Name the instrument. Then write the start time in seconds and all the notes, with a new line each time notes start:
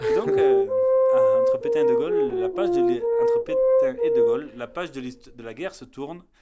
horn
0.00 A4
0.23 G4
0.67 C5
1.61 A#4
2.05 G#4
2.29 F#4
2.53 F4
2.99 A#4
3.47 C5
3.97 A#4